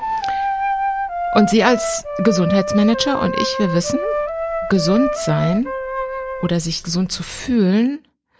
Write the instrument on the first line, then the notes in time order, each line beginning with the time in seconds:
flute
0.00 A5
0.21 G5
1.08 F5
1.56 E5
2.04 D5
2.92 C5
3.83 D5
4.26 E5
4.75 D5
5.15 E5
5.64 C5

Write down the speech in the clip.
Und Sie als Gesundheitsmanager und ich, wir wissen, gesund sein oder sich gesund zu fühlen